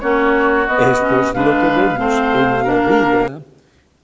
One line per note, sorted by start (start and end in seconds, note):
0.00 0.67 A#3
0.00 0.66 C#4
0.00 1.34 F#4
0.00 0.66 C#5
0.66 1.33 B3
0.66 0.99 B3
0.66 1.32 D#5
0.99 1.32 C#4
1.33 1.98 G#3
1.33 1.95 D4
1.33 1.99 B4
1.33 3.28 F5
1.95 2.64 A3
1.95 2.61 C4
1.95 2.64 C5
2.64 3.28 A#3
2.64 3.28 D4
2.64 3.28 A#4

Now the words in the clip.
Esto es lo que vemos en la vida